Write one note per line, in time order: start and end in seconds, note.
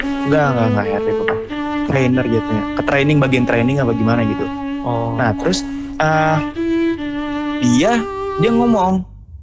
0.00 0.41 C#4
0.43 0.82 B3
0.82 1.46 A3
1.49 1.91 D4
1.92 2.12 C#4
2.12 2.97 D4
2.97 6.11 C#4
6.11 6.53 D4
6.56 6.97 E4
6.97 7.81 D4
7.82 8.87 G4